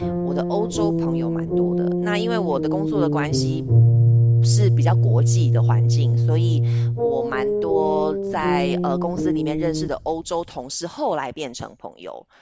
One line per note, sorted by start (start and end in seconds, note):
0.00 0.73 F3
0.74 1.47 E3
1.49 2.54 F3
2.54 2.90 D#3
2.90 3.27 D3
3.31 3.67 C3
3.68 6.97 A#2
6.97 7.31 A#3
7.31 7.66 G#3
7.66 8.39 G3
8.41 9.14 F3
9.15 9.88 D#3